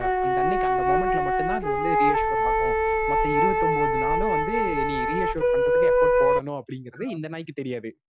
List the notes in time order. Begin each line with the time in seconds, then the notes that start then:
0.00 F#4
1.62 G#4
2.13 A4
5.39 B4